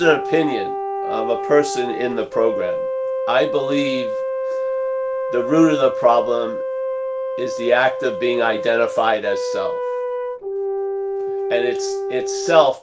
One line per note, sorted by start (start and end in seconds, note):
0.00 2.30 G4
2.30 9.23 C5
9.23 10.38 B4
10.41 12.70 G4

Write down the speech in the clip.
an opinion of a person in the program. I believe the root of the problem is the act of being identified as self. And it's it's self